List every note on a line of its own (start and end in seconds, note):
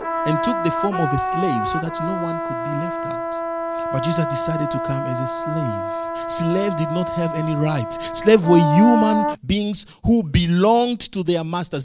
0.00 0.91 E4
0.91 1.85 F#4
1.86 8.42 E4
8.43 9.35 D4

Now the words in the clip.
and took the form of a slave so that no one could be left out. But Jesus decided to come as a slave. Slaves did not have any rights. Slaves were human beings who belonged to their masters.